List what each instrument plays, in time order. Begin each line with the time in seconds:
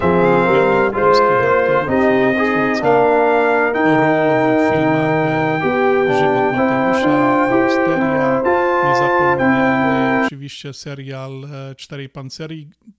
0.00 tuba F3, trombone C4, horn G#4, trumpet F5
0.44 tuba G3, horn A#4
0.92 tuba G#3, trombone F4, horn C5, trumpet C5
1.38 tuba A#3
1.87 tuba C4, trombone D#4, horn G4, trumpet D#5
2.35 horn D#4, trombone G#4
2.79 tuba A#3, trombone D4, horn A#4, trumpet F5
3.73 trombone D#4, tuba D#4, trumpet G5
4.69 tuba D#3
5.60 tuba B3, trombone G4, horn G4
6.07 trombone D4
6.54 tuba C4, trombone E4, horn C5
7.01 tuba D4, trombone F4
7.49 tuba E4, trombone G4
7.95 tuba C4, trombone E4
8.44 trombone F4, tuba F4, trumpet A5
9.38 tuba C4, trombone E4, trumpet G5
9.83 horn A#4